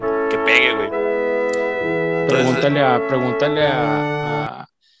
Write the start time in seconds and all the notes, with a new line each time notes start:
0.00 A3 C#4 E4 A4
0.88 G#3 B3 E5
1.80 E3 G#4
2.67 A3 C#4 A4
3.56 D3 D4 F#5